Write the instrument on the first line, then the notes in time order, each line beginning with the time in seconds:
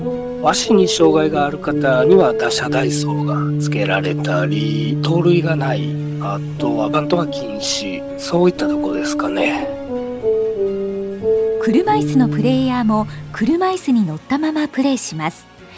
tuba
0.00 B3
0.65 A3
0.98 G3
1.33 F#3
1.66 D3
1.97 A3
2.62 D3
6.58 D4
7.24 C#4
8.57 D4
9.58 C#4
9.88 B3
10.21 A3
10.54 G3
11.21 A3
11.88 D3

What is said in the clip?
足に障害がある方には打者代走が付けられたり、盗塁がないあとはバントが禁止。そういったとこですかね。車椅子のプレイヤーも車椅子に乗ったままプレーします。